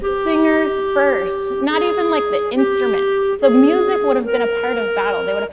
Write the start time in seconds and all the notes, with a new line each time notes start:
0.01 G4
1.69 G#4
2.54 G4
3.38 G#4
4.24 A#4